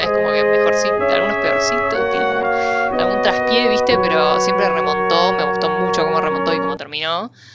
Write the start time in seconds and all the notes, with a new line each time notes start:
0.00 G#3 G#4 C5 D#5
0.98 C#4 C#5 E5
1.93 A#3 F#4 F#5
2.43 F5
2.92 B3 D#5
3.39 B4
3.88 F#3 C#5
4.84 A#4
6.29 C#4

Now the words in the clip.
es como que mejorcito, algunos peorcitos, tiene como algún traspié, ¿viste? Pero siempre remontó. Me gustó mucho cómo remontó y cómo terminó.